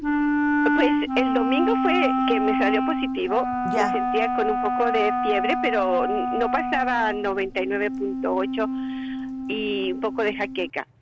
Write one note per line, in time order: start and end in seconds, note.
0.00 1.06 D4
1.06 3.20 C4
3.25 7.50 B3
7.50 10.70 C4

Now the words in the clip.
Pues el domingo fue que me salió positivo. Ya. Me sentía con un poco de fiebre, pero no pasaba 99.8 y un poco de jaqueca.